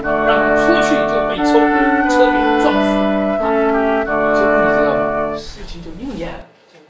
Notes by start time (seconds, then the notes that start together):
0.00 D3 A3 F#4 D5
1.36 D4 A4 F#5
1.70 C#4
2.04 B3 B4
2.37 A3
2.70 G3 E5
3.37 A3 C#4 A4
3.72 G4
4.05 D3 A3 F#4 D5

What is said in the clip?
让他出去就被车给车给撞死，哈，结果你知道吗？事情就应验了，